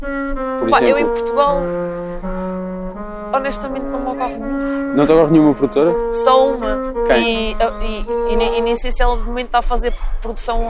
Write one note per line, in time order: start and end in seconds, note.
0.01 0.35 C#4
0.35 0.72 C4
0.72 1.45 A#3
1.46 2.19 F3
2.21 2.94 F#3
2.94 3.67 G#3
3.67 4.38 C#3
4.38 5.10 C#4
5.10 5.83 G#3
5.85 6.59 A#3
6.59 6.93 C4
6.93 7.30 A#3
7.32 8.06 G#3
8.06 8.78 A#3